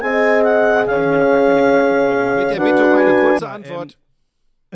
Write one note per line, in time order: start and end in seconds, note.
0.00 0.86 C4
0.00 2.54 G#4
0.00 0.88 D#5
0.00 0.42 G#5
0.43 0.85 F#5
0.86 2.57 C#4
0.86 2.57 C#5
0.86 2.55 F5
2.55 3.39 D4
2.55 3.39 F#4
2.55 3.39 B4
2.55 2.96 F#5
2.96 3.38 G#5